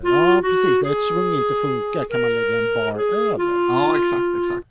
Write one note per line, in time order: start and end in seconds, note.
0.02 0.42 F4
0.42 0.83 F#4
0.83 2.09 G#4
2.09 2.93 A#4
2.95 3.36 G#4
3.36 4.62 F4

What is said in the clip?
Ja, precis. Där ett svung inte funkar kan man lägga en bar över. ja, exakt, exakt.